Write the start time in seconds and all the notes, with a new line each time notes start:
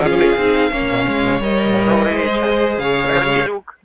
0.00 C#4 F4 G#4 F5
0.36 C4 D#4
0.71 A#3 C#4 C#5
1.07 G#3
1.39 G3 A#4 D#5
2.09 G#3 G#4 C5
2.77 C#3 C#5 F5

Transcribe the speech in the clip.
Александр, вам слово. Да. Добрый вечер. Здрасте. Корнелюк,